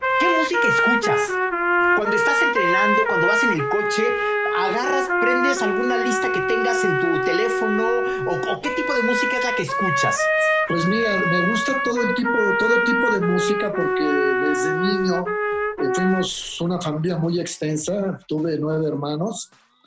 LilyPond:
\new Staff \with { instrumentName = "trumpet" } { \time 4/4 \tempo 4 = 118 c''4 ais'4 gis'8 fis'8 f'4 | ais'4 c''4 ais'4 gis'4~ | gis'4. fis'8 f'4 fis'4~ | fis'1~ |
fis'4 b'2 cis''4 | dis''4 cis''2~ cis''8 b'8 | ais'2 gis'4 fis'4~ | fis'2 gis'4 fis'4 | }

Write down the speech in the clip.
¿qué música escuchas? Cuando estás entrenando, cuando vas en el coche, agarras, prendes alguna lista que tengas en tu teléfono o, qué tipo de música es la que escuchas? Pues mira, me gusta todo el tipo, todo tipo de música porque desde niño eh, fuimos una familia muy extensa, tuve nueve hermanos,